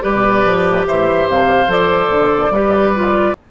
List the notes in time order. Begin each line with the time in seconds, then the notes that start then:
0.00 G3 G4 B4 D5
0.44 F3
0.87 E3 C5 E5
1.28 C3 F5
1.67 F3 A4 D5
2.09 D3
2.50 G3 G4 B4
2.95 F4